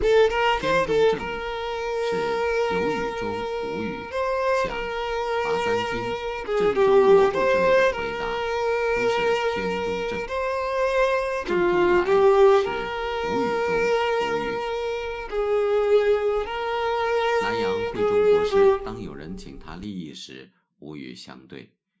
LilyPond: \new Staff \with { instrumentName = "violin" } { \time 4/4 \tempo 4 = 102 a'8 ais'8 c''8 a'8 ais'2~ | ais'2. c''4 | ais'2. gis'8 g'8~ | g'8 c''4 ais'2~ ais'8~ |
ais'4. c''2 f'8~ | f'8 g'4 ais'2~ ais'8~ | ais'2 gis'2 | ais'2~ ais'8 gis'4 g'8 | }